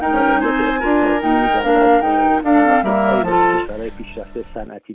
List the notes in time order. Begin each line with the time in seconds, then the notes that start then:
0.00 D#4 A#4 G5
0.12 C#4
0.40 C4 C5 G#5
0.79 D4 F4 A#4
1.19 D#4 G5
1.62 A#3 D4 F5
2.00 D#4 G5
2.43 D4 A4 F5
2.64 C4
2.82 G3 A#3 A#4 E5
3.22 F3 F4 A4 A5